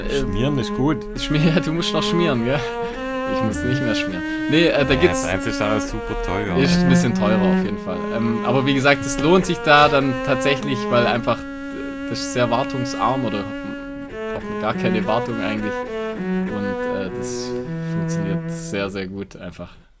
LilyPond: \new Staff \with { instrumentName = "cello" } { \time 4/4 \tempo 4 = 102 gis2 cis'4 gis4 | ais4 c'4 d'4 dis'4 | c'4 cis'4 ais4 f4 | fis4 gis2 cis'4 |
ais4 c'4 gis4 cis'4~ | cis'1 | a8 gis8 fis8 b8 cis'8 b8 a8 fis8 | b4 b,4 e2 | }